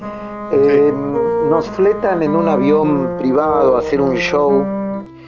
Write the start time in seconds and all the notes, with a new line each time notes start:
0.00 G#3
1.12 A#3
1.65 G#3
2.23 G3
2.80 F3
3.37 D#3
3.93 F3
4.46 G3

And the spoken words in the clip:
Em, nos fletan en un avión privado a hacer un show